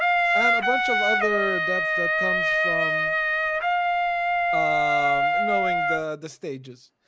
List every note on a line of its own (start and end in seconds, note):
0.00 0.60 F5
0.62 1.21 F#5
1.21 3.61 D#5
3.61 6.01 F5